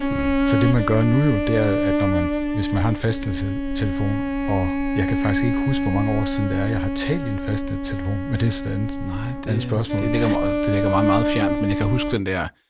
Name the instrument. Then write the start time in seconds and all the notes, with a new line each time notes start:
viola
0.00 C#4
0.76 D4
3.05 C#4
9.88 D4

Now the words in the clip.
Mm. Så det man gør nu jo, det er, at når man, hvis man har en fastnet-telefon, og jeg kan faktisk ikke huske, hvor mange år siden det er, jeg har talt i en fastnet-telefon, men det er sådan et Nej, det, andet spørgsmål. Det ligger, det ligger meget, meget fjernt, men jeg kan huske den der, der